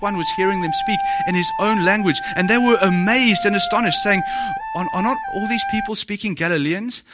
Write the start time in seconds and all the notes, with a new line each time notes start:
0.00 A5
0.66 G5
1.29 A5
1.97 G5
3.28 F5
3.92 G5
4.58 A5
5.23 G5